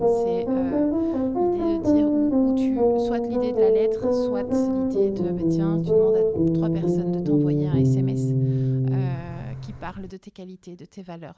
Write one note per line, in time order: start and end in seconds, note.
0.00 0.46 A#3
0.46 0.69 C4
0.72 0.91 D4
0.91 1.13 E4
1.13 1.35 C4
1.35 1.58 F4
1.58 1.81 E4
1.84 2.30 D4
2.30 2.76 C4
2.76 3.32 A#3
3.32 3.54 B3
3.54 4.00 A3
4.02 4.48 B3
4.50 4.94 C4
4.94 5.17 G3
5.18 5.39 F3
5.39 5.85 E3
5.87 6.33 A3
6.35 6.81 E3
6.82 7.24 F3
7.24 7.71 D3
7.72 9.10 C3